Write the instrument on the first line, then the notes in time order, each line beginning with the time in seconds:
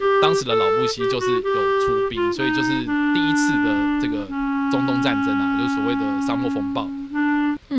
clarinet
0.00 G4
0.47 A4
0.97 G4
1.17 F#4
1.42 G4
2.13 F4
2.35 D#4
2.84 D4
4.27 C#4
7.10 D4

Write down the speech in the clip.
当时的老布希就是有出兵，所以就是第一次的这个中东战争啊，就是所谓的沙漠风暴。嗯。